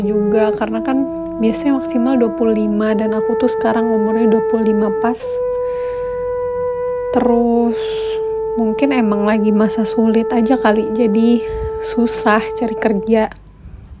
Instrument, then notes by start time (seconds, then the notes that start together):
horn
0.00 G#4
0.59 E4
2.87 A4
5.19 B4
7.51 A4